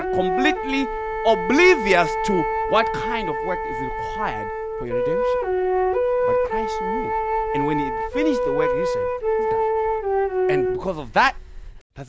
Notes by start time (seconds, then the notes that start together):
0.00 F#4
0.55 A4
4.89 B4
5.42 F#4
5.93 B4
6.48 A4
8.11 B4
9.21 A4
10.01 G4
10.27 F#4